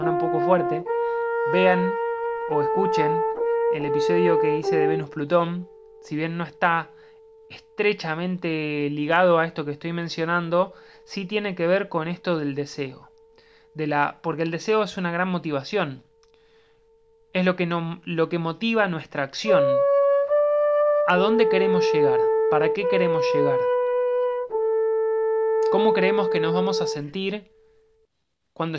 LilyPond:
\new Staff \with { instrumentName = "horn" } { \time 4/4 \tempo 4 = 71 f'4 ais'2 a'4 | ais'8 a'4 g'8 a'2~ | a'1~ | a'1~ |
a'1~ | a'2. cis''4 | d''4 a'2 b'4~ | b'4 a'2. | }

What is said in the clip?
un poco fuerte. Vean o escuchen el episodio que hice de Venus-Plutón. Si bien no está estrechamente ligado a esto que estoy mencionando, sí tiene que ver con esto del deseo. De la, porque el deseo es una gran motivación. Es lo que, no, lo que motiva nuestra acción. ¿A dónde queremos llegar? ¿Para qué queremos llegar? ¿Cómo creemos que nos vamos a sentir cuando